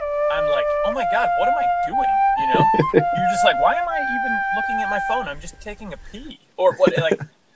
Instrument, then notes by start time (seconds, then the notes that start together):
flute
0.00 D5
0.95 F5
1.90 G5
2.35 A5
2.80 C6
2.97 F5
3.88 G5